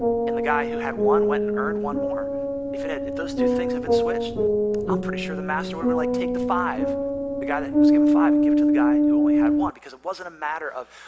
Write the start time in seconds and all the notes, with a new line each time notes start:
0.00 A#3
0.96 G#3
1.92 C#4
3.37 B3
3.86 A#3
4.35 G#3
4.87 F#3
5.81 B3
6.77 C#4
7.72 D4